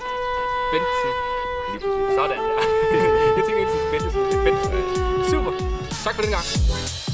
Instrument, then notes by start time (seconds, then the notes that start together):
violin
0.00 B4
1.81 G4
2.35 A4
4.12 G4
4.71 F#4